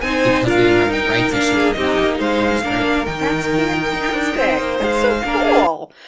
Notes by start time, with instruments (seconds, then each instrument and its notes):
0.00 cello C4, viola D#4, violin C5 G#5
0.43 cello D4, viola F4, violin A#4 F5
0.88 cello D#4, viola D#4, violin G5
1.31 cello A#3, viola D4, violin F5
1.54 violin G#4
1.72 cello C4, viola D#4, violin G4 D#5
1.99 cello A#3
2.18 cello G#3, violin C5 F5
2.62 cello A#3, viola D4, violin A#4
3.05 cello D#3, viola D#4, violin G5
3.93 cello D#4
4.13 cello D4
4.36 cello C4, violin C5
4.58 cello A#3
4.79 cello G#3, violin F5
5.23 cello A#3, viola D4, violin A#4
5.43 violin G#4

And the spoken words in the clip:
because we didn't have any rights issues with that, it was great. That's fantastic. That's so cool.